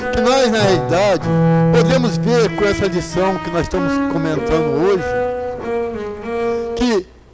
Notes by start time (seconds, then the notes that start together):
0.00 B3
0.59 B2
1.22 E3
2.47 E4
3.10 D#4
3.72 C#4
4.37 A#3
4.96 B3
5.63 A#3
5.94 G#3
6.23 A#3